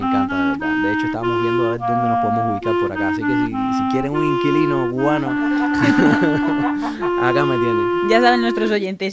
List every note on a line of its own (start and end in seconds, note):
0.00 0.27 C4
0.27 0.56 C#4
0.58 1.16 D#4
1.20 1.78 F4
1.78 2.61 A#3
2.61 2.90 F4
2.91 3.19 D#4
3.19 3.48 D4
3.50 4.08 C4
4.11 4.94 F4
4.94 5.23 D#4
5.23 6.97 D4
6.97 8.72 F4